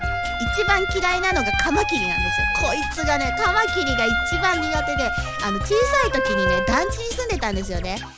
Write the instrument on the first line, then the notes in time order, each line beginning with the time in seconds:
oboe
0.00 F5
1.27 G5
1.70 G#5
2.97 F5
5.24 D#5
5.70 C#5
6.10 C5